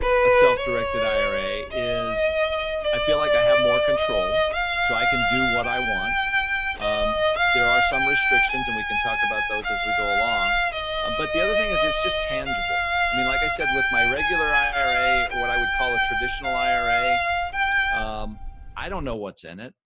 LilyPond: \new Staff \with { instrumentName = "violin" } { \time 4/4 \tempo 4 = 106 b'4 cis''2 dis''4~ | dis''4 d''2 dis''4 | f''2 g''2 | dis''4 f''4 g''4 gis''4~ |
gis''4 f''2 dis''4~ | dis''2 f''2 | g''4 gis''4 f''4 g''4~ | g''4 f''2 g''4 | }